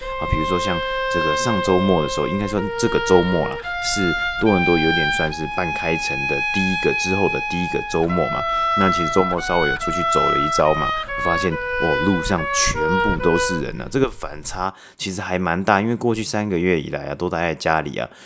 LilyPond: \new Staff \with { instrumentName = "oboe" } { \time 4/4 \tempo 4 = 141 c''1~ | c''2 ais'2~ | ais'8 f''2 g''4.~ | g''8 gis''2.~ gis''8~ |
gis''2. e''4~ | e''2 fis''4 e''4~ | e''4 dis''4 cis''4 b'4~ | b'4 cis''4 ais'4 b'4 | }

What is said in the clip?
啊，比如说像这个上周末的时候，应该说这个周末啦，是多伦多有点算是半开城的第一个之后的第一个周末。那其实周末稍微有出去走了一遭嘛，我发现哦，路上全部都是人啊，这个反差其实还蛮大，因为过去三个月以来啊，都待在家里啊，